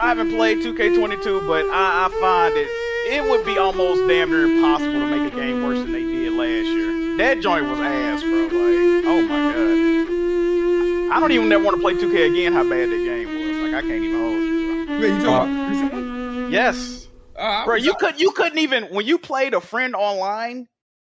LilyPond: \new Staff \with { instrumentName = "viola" } { \time 4/4 \tempo 4 = 113 e'4. f'8 g'2 | a'4 ais'4 a'8 g'8 fis'4 | e'4 d'4 b4 e'4~ | e'2 d'4. e'8 |
f'4 e'8 d'8 e'4 f'4~ | f'4 e'4 f'2~ | f'4 dis'4 e'2 | d'4 cis'4 b2 | }